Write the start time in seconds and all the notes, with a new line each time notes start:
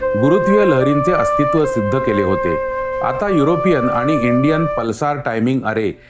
0.00 C5
0.79 D5
1.62 C5
3.25 D5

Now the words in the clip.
गुरुत्वीय लहरींचे अस्तित्व सिद्ध केले होते. आता युरोपियन आणि इंडियन पल्सार टायमिंग अरे